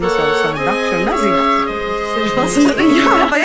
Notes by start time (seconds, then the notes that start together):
0.00 A#3 A4 C#5 F#5
0.54 C4 G#4 D#5 G#5
1.11 C#4 C#5 E5
1.66 G#3 C5 D#5
2.78 C#4 C#5 E5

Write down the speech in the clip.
un savu, sava dakša un nazīte. Vecākiem tas ir vēl svarīgi. Jā, vai